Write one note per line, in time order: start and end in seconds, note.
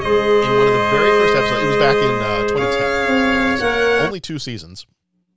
0.00 2.58 G#3
0.00 3.59 G#4
0.00 2.58 C5
0.00 2.54 D#5
2.56 3.06 C#4
2.56 4.10 C#5
2.56 3.58 F5
3.06 3.57 C4
3.59 4.11 A#3
3.59 4.10 A#4
3.59 4.10 F#5